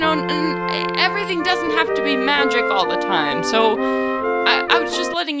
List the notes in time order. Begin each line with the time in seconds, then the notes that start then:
0.00 F3 F4 A4 C5
1.38 A#3 A#4 D5
1.64 A3
1.85 G3 G4 D#5
2.34 A3 C4 C5 F5
2.81 A#3 D4 F4 D5
3.28 B3 G4
3.72 C4 D#5
4.20 A3 F4 F5
4.67 A#3 D5
4.91 C4 D#5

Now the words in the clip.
know, everything doesn't have to be magic all the time. So I I was just letting